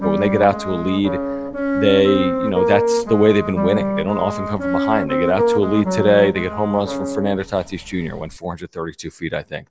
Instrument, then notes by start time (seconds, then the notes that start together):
bassoon
0.00 G3
0.49 G#3
1.03 C#3
1.52 C#4
2.03 C4
2.53 A#3
3.05 G#3
3.54 G3
4.06 G#3
4.57 C#4
5.07 C4
5.36 A#3
5.60 G#3
5.83 F#3
6.33 G#3
6.84 C#3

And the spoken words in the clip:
But when they get out to a lead, they, you know, that's the way they've been winning. They don't often come from behind. They get out to a lead today. They get home runs from Fernando Tatis Jr., went 432 feet, I think.